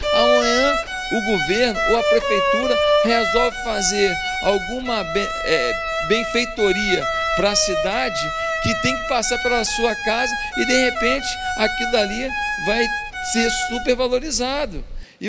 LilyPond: \new Staff \with { instrumentName = "violin" } { \time 4/4 \tempo 4 = 137 d''4 e''4 fis''2 | e''8 d''8 cis''4 d''4 e''4 | fis''2. e''4~ | e''2. fis''4 |
e''4 dis''4 e''2~ | e''4 fis''4 gis''2 | fis''4 e''8 fis''2~ fis''8 | gis''2 fis''2 | }